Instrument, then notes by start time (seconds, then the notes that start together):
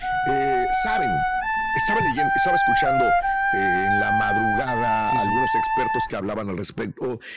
flute
0.00 F#5
1.41 A5
2.16 G5
2.85 F5
3.21 G5
4.65 A5